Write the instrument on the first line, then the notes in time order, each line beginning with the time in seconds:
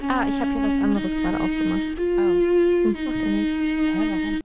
viola
0.00 C#4
0.96 D#4
1.97 F4
2.94 D#4